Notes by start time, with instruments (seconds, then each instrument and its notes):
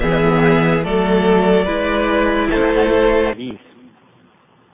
0.00 cello E3, viola B3, violin G#4 E5
0.82 cello F#3, viola A3, violin A4 D5
1.64 cello G#3, viola E4, violin B4
2.50 cello A3, violin A4 C5